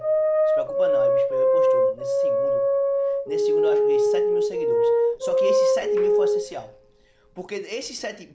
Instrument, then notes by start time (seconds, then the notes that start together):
horn
0.00 D#5
0.65 C#5
1.29 C5
1.97 C#5
3.26 G#4
4.52 A#4
5.20 C5
5.82 G#4